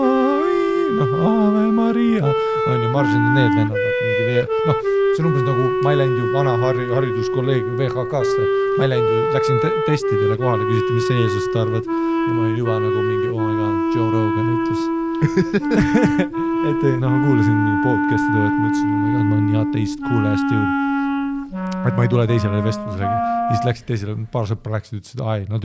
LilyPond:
\new Staff \with { instrumentName = "clarinet" } { \time 4/4 \tempo 4 = 81 g'2. a'4 | d'4 b'4 a'8 g'8 fis'4~ | fis'2. g'4 | a'4. g'8 fis'2 |
e'4 fis'4 e'2~ | e'4 d'4 e'4 d'4~ | d'2. cis'4~ | cis'4 fis4 gis4 ais4 | }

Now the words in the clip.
noh, Ave Maria. On ju, ma arvasin, et need vennad, vaata mingi vee, noh, see on umbes nagu ma ei läinud ju vana hari-, hariduskolleegi VHK-sse, ma ei läinud ju, läksin te testidele kohale, küsiti, mis sa Jeesusest arvad. Ja ma olin juba nagu mingi oh my god, Joe Rogan ütles. Et noh, ma kuulasin mingi podcast'i too, et ma ütlesin, oh my god, ma olen nii ateist, cool ass dude. et ma ei tule teisele vestluselegi, siis läksid teisele, paar sõpra läksid, ütlesid, ai, nad